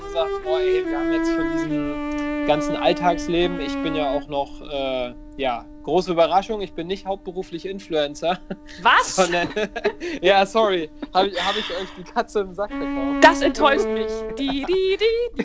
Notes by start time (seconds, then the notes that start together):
0.00 G4
0.43 F#4
0.84 E4
1.68 D4
3.40 C#4
4.22 D4
12.70 C#4
13.56 A3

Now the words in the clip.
so sagt, oh ey, wir haben jetzt von diesem ganzen Alltagsleben, ich bin ja auch noch, äh, ja, große Überraschung, ich bin nicht hauptberuflich Influencer. Was? Sondern, ja, sorry, habe ich, hab ich euch die Katze im Sack verkauft. Das enttäuscht mich. Die, die, die, die